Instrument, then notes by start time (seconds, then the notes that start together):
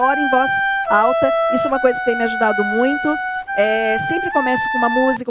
clarinet
0.00 G5
0.85 E5
1.71 F#5
3.46 G5
4.31 A5